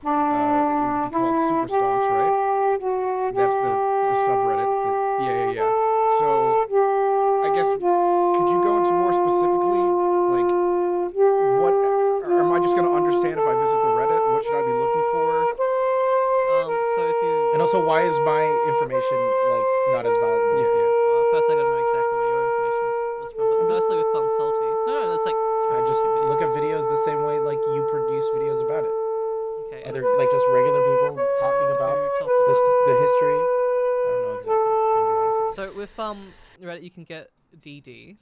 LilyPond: \new Staff \with { instrumentName = "saxophone" } { \time 4/4 \tempo 4 = 54 d'4 e'8 g'4 fis'8 g'4~ | g'4 a'4 g'4 f'4~ | f'2 g'4 f'4 | a'4 ais'4 c''4 ais'4~ |
ais'4 c''4 ais'2~ | ais'4 a'2.~ | a'2. b'4 | cis''4 b'2 a'4 | }